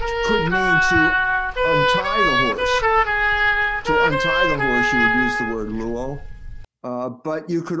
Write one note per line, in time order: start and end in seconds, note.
0.00 0.50 A#4
0.50 1.52 F#4
1.56 2.03 B4
2.03 2.54 C#5
2.57 2.82 B4
2.82 3.05 A4
3.05 3.81 G#4
3.85 4.10 A#4
4.10 4.58 C5
4.58 5.60 G#4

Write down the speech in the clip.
could mean to untie the horse. To untie the horse, you would use the word luo, uh, but you could.